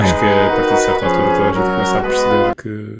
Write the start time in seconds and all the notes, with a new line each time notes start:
0.00 G#3 D#4 G#4 B4
0.49 D#3 F#4
1.00 F3 C#4 G#4
1.53 F#3 F#4 A#4
2.02 G#3 B3 B4
2.29 F4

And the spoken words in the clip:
Acho que a partir de certa altura toda a gente começa a perceber que